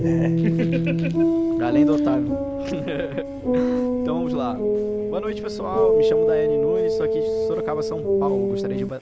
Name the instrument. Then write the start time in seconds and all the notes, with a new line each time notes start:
tuba
0.00 E3
1.13 E4
1.69 D4
2.28 C#4
3.45 B3
4.56 G#3
5.73 A3
8.03 G3